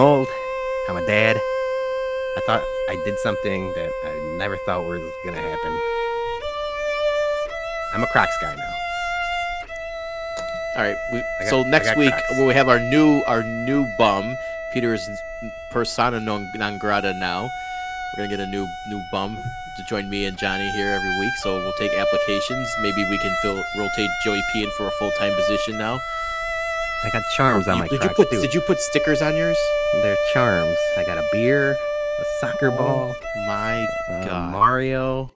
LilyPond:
\new Staff \with { instrumentName = "violin" } { \time 4/4 \tempo 4 = 56 c''1~ | c''4 ais'4 d''4 e''4 | f''4 e''2.~ | e''2. fis''4~ |
fis''2. g''4 | d''4 e''4 f''4 d''4 | e''2 d''2~ | d''2. e''4 | }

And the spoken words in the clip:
old. I'm a dad. I thought I did something that I never thought was gonna happen. I'm a Crocs guy now. All right. We, got- so next week Crocs. we have our new our new bum. Peter is persona non, non grata now. We're gonna get a new new bum to join me and Johnny here every week. So we'll take applications. Maybe we can fill rotate Joey P in for a full time position now. I got charms on my did Crocs you put too. Did you put stickers on yours? They're charms. I got a beer, a soccer Oh ball. My Uh, God. Mario.